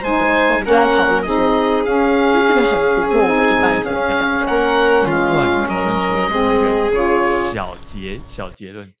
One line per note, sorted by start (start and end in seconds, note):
0.00 0.63 G#3
0.00 0.62 D#4
0.00 0.61 C5
0.00 0.64 G#5
0.62 1.26 A#3
0.62 1.24 C#4
0.62 1.25 A#4
0.62 1.22 F#5
1.22 1.86 C4
1.22 1.85 D#4
1.22 4.46 G#4
1.22 1.83 D#5
1.85 3.23 C#4
1.85 3.08 C#4
1.85 3.07 F5
3.08 3.83 C4
3.08 3.85 G#5
3.23 3.84 D#4
3.83 4.44 C#4
3.83 6.30 C#4
3.83 4.46 F5
4.46 5.08 A#3
4.46 5.05 A#4
4.46 5.07 F#5
5.05 5.68 G#3
5.05 5.66 F4
5.05 5.68 F5
5.68 6.28 F#3
5.68 6.30 A#4
5.68 6.91 D#5
6.28 6.89 G#3
6.28 6.91 C4
6.28 7.54 G#4
6.90 7.51 C#3
6.90 7.54 F4
6.90 7.54 C#5